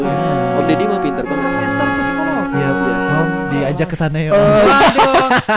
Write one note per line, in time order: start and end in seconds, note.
0.00 1.26 F#3
0.00 1.25 A#3
0.00 1.24 C#4
0.00 1.24 F#4
1.24 2.51 F3
1.24 3.75 C#4
1.24 2.49 G#4
1.24 2.49 C#5
2.50 3.77 F#3
2.50 3.76 F#4
2.50 3.75 A#4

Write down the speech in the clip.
Oh, iya. Otaknya. Om Deddy mah pinter banget. Profesor psikolog. Iya, Iya. Om diajak ke sana ya. Oh. Om. Waduh.